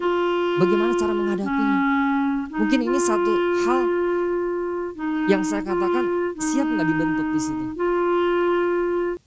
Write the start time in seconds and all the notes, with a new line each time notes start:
0.00 F4
1.42 C#4
2.49 D#4
2.83 F4
4.95 D#4
5.65 F4
6.34 D#4
7.76 F4